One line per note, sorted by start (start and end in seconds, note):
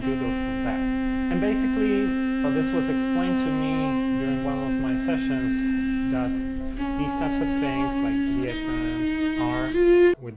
0.00 6.76 C4
6.78 8.47 C#4
8.47 9.74 D#4
9.74 10.14 F4